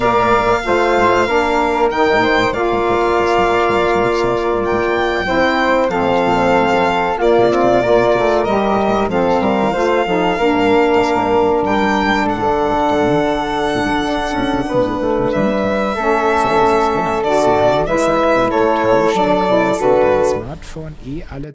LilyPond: <<
  \new Staff \with { instrumentName = "violin" } { \time 4/4 \tempo 4 = 94 f''2. g''4 | f''2.~ f''16 g''8.~ | g''4~ g''16 f''2 d''8.~ | d''4~ d''16 dis''4 f''4.~ f''16~ |
f''2~ f''16 g''4 fis''8.~ | fis''1 | e''2. d''4 | e''4 cis''4 d''4 b'4 | }
  \new Staff \with { instrumentName = "flute" } { \time 4/4 d''4 c''4 ais'4. c''8 | d''1~ | d''16 c''4 a'2 f'8.~ | f'16 ais'2 a'8 ais'8 c''8 a'16~ |
a'16 ais'2. a'8.~ | a'2. b'4~ | b'4 a'2. | b'4 a'2. | }
  \new Staff \with { instrumentName = "saxophone" } { \time 4/4 ais'4 f'4 d'4 dis'4 | f'1~ | f'16 e'4 c'2 ais8.~ | ais16 f'4 g'4 c'4 f'8 dis'16~ |
dis'16 d'2.~ d'8.~ | d'1~ | d'4 cis'2 fis'4 | e'2 d'8 e'8 fis'4 | }
  \new Staff \with { instrumentName = "bassoon" } { \time 4/4 ais4 a4 ais4 dis4 | ais1~ | ais16 c'4 f2 ais8 c'16~ | c'16 ais8 a8 g4 f8 g8 a8 f16~ |
f16 ais2 g4 d8.~ | d2 d'8 cis'8 b8 a8 | g4 a2 d4 | gis4 a4 fis4 d4 | }
>>